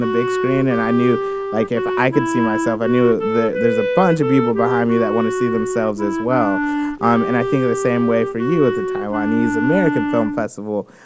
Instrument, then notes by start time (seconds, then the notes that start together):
clarinet
0.00 F#4
0.66 G4
1.72 F#4
2.09 E4
2.79 F#4
3.16 A4
3.51 B4
4.19 A4
4.53 G4
4.86 F#4
5.96 E4
6.27 D4
6.99 G4
8.36 F#4
9.09 D4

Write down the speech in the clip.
the big screen, and I knew, like, if I could see myself, I knew that there's a bunch of people behind me that want to see themselves as well. Um, and I think the same way for you with the Taiwanese American Film Festival,